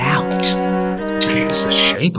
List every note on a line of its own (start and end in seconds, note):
0.00 0.98 F#3
0.00 0.97 C#4
0.00 0.96 B4
0.00 0.99 F#5
0.96 1.95 G3
0.96 1.46 D#4
0.96 1.94 A#4
0.96 1.95 D#5
1.49 1.95 C#4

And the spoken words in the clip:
out. There's a shape